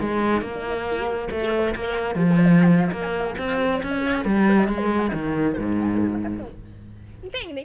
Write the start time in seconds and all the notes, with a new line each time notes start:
0.00 G#3
0.41 A#3
1.31 A3
1.75 A#3
2.15 F3
2.91 A#3
3.38 C4
3.83 C#4
4.25 G3
4.68 G#3
5.13 D#3
5.57 G#2